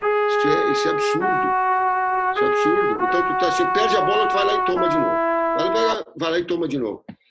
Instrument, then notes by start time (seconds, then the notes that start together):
trombone
0.01 G#4
1.20 F#4
2.36 G#4
2.98 F#4
4.76 E4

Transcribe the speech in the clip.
isso, é, isso é absurdo. Isso é absurdo. Então, tu tá assim, perde a bola, tu vai lá e toma de novo. Vai lá, vai lá e toma de novo.